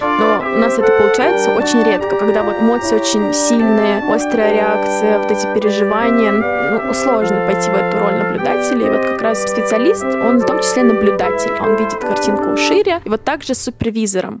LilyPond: <<
  \new Staff \with { instrumentName = "trumpet" } { \time 4/4 \tempo 4 = 150 d''4 e''4 fis''4 g''4 | a''4 ais''2.~ | ais''4 a''4. g''4.~ | g''2 d''4 e''4 |
f''4 e''4 f''2~ | f''4 g''4 dis''4 d''4~ | d''4 e''4 d''2 | e''4 c''4 b'4 a'4 | }
  \new Staff \with { instrumentName = "horn" } { \time 4/4 a'8 b'8 c''2 ais'4 | d''2. cis''4 | d''4 e''4 d''4 b'4~ | b'2. c''4 |
d''4 c''2.~ | c''4 d''4 c''4 b'4~ | b'4 c''2 b'4~ | b'4 a'4 g'2 | }
  \new Staff \with { instrumentName = "trombone" } { \time 4/4 f'4 g'4 a'4 d'4 | fis'4 g'2.~ | g'2 fis'4 d'4~ | d'2 g'2~ |
g'2 a'2~ | a'4 g'2.~ | g'2 a'4 g'4 | e'2 d'2 | }
  \new Staff \with { instrumentName = "tuba" } { \time 4/4 d'4 c'4 a4 g4 | d'4 g'4 f'4 e'4 | d'4 c'4 d'4 g4~ | g2. c'4 |
b4 c'4 f2~ | f4 b4 c'4 g4~ | g4 c'4 fis4 g4 | gis4 a4 b8 c'8 d'4 | }
>>